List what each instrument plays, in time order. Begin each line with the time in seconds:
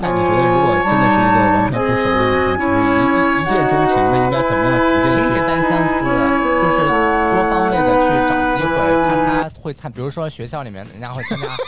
0.00 bassoon F3, clarinet F4, oboe C#5, flute G#5
0.83 bassoon G3, clarinet D#4, flute A5
1.72 bassoon C4, clarinet G#4, oboe D#5, flute G#5
2.14 clarinet F#4
2.57 bassoon C#4, clarinet E4, oboe C#5
3.44 bassoon D#4, clarinet F#4, flute F#5
3.89 oboe B4
4.31 bassoon E4, clarinet E4, flute G#5
5.60 bassoon D#4
6.03 bassoon C#4, oboe C#5
6.41 bassoon B3
6.86 bassoon A3, flute F#5
7.71 bassoon B3, clarinet D#4, oboe B4
8.57 bassoon E3, clarinet E4, flute G#5
9.02 clarinet D#4